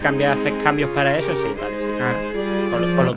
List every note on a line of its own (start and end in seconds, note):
0.00 0.77 G#3
0.00 0.78 C4
0.00 0.77 D#4
0.00 1.15 G#4
0.79 1.56 C#3
0.79 1.55 C#4
0.79 1.17 F4
1.15 1.54 G4
1.15 1.54 A#4
1.54 2.34 G#3
1.54 2.32 D#4
1.54 3.10 G#4
1.54 2.34 C5
2.32 2.72 G3
2.32 3.10 F4
2.32 3.10 D5
2.72 3.10 F3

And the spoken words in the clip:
cambiar, hacer cambios para eso, sí, vale, sí. Claro. Con, lo-